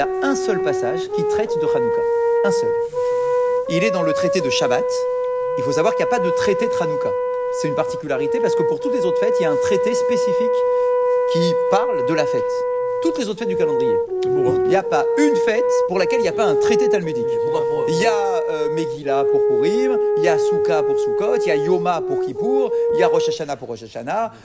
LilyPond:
\new Staff \with { instrumentName = "horn" } { \time 4/4 \tempo 4 = 82 fis'4. gis'8 ais'2 | b'4 cis''4 b'2~ | b'2. ais'4 | b'1~ |
b'2~ b'16 ais'4 fis'8.~ | fis'16 ais'4 b'8 ais'8 gis'4 ais'8.~ | ais'2 gis'2~ | gis'2 fis'8 gis'8 ais'4 | }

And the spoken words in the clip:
a un seul passage qui traite de Hanouka. Un seul. Il est dans le traité de Shabbat. Il faut savoir qu'il n'y a pas de traité de Hanouka. C'est une particularité parce que pour toutes les autres fêtes, il y a un traité spécifique qui parle de la fête. Toutes les autres fêtes du calendrier. hein. Il n'y a pas une fête pour laquelle il n'y a pas un traité talmudique. Pourquoi Il y a euh, Megillah pour Purim, il y a Souka pour Sukkot, il y a Yoma pour Kippour, il y a Rosh Hashanah pour Rosh Hashanah,